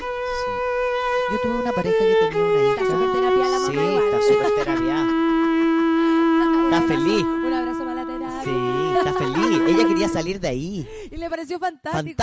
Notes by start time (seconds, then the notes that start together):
0.00 B4
1.84 A4
2.33 G#4
2.79 F#4
3.75 G#4
4.66 E4
8.44 F#4
9.35 E4